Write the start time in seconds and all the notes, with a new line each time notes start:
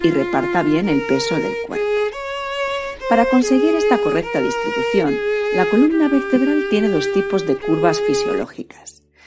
0.00 F4
0.83 A#4
1.72 G#4
2.12 C#5
3.00 C5
3.41 G#4
4.22 A#4
5.05 G#4
5.90 G4
7.61 G#4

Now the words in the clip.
y reparta bien el peso del cuerpo. Para conseguir esta correcta distribución, la columna vertebral tiene dos tipos de curvas fisiológicas,